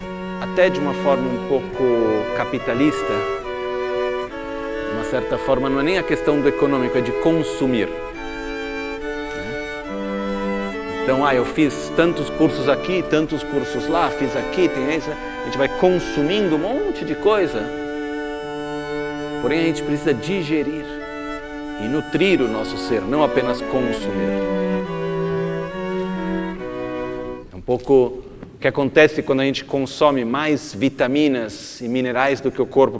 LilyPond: <<
  \new Staff \with { instrumentName = "violin" } { \time 4/4 \tempo 4 = 70 cis''2 d''4 e''4 | d''4 cis''4 b'2~ | b'4. g''4 fis''4 e''8~ | e''4. d''2 fis''8~ |
fis''4. g''2 fis''8~ | fis''1~ | fis''8 e''8 fis''2 d''8 cis''8 | b'4 cis''2 b'4 | }
  \new Staff \with { instrumentName = "violin" } { \time 4/4 ais'2 b'4 cis''4 | b'4 a'2 gis'4~ | gis'4. a'2 b'8~ | b'8 a'8 g'8 fis'2 a'8~ |
a'4. b'4 a'4.~ | a'1~ | a'2 fis'2 | b'2 ais'4 fis'4 | }
  \new Staff \with { instrumentName = "viola" } { \time 4/4 fis'2. g'4 | fis'4 e'2.~ | e'2~ e'8 d'4.~ | d'8 cis'4 a2 d'8~ |
d'2~ d'8 e'4 d'8~ | d'1~ | d'2 cis'4 b8 cis'8 | d'4 g'4 fis'8 e'8 dis'4 | }
  \new Staff \with { instrumentName = "cello" } { \time 4/4 fis2 b4 ais4 | b4 cis'8 d'8 e'2~ | e'4. cis'4 d'4 g8~ | g8 a4 d2 d'8~ |
d'8 c'4 b4 cis'4 d'8~ | d'4. d2~ d8 | d'2 ais4 b8 a8 | g8 fis8 e4 fis4 b,4 | }
>>